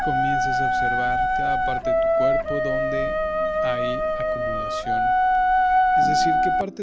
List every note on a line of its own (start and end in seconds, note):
0.00 1.80 F#5
1.83 2.43 E5
2.43 4.83 D#5
4.83 6.61 F#5